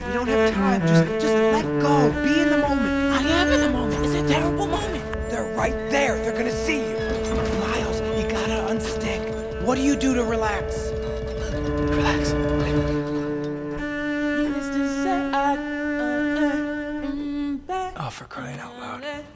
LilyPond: \new Staff \with { instrumentName = "cello" } { \time 4/4 \tempo 4 = 112 b8 a8 g8 e8 a4 d4 | d'4 cis'4 d'4 d4~ | d4 a2.~ | a1~ |
a1~ | a4. d2~ d8~ | d4.~ d16 d'4~ d'16 cis'4~ | cis'4 d'2. | }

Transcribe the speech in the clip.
We don't have time. Just just let go. Be in the moment. I am in the moment. It's a terrible moment. They're right there. They're gonna see you. Miles, you gotta unstick. What do you do to relax? Relax. Needless to say, I, uh, uh, mm, back. Oh, for crying out loud.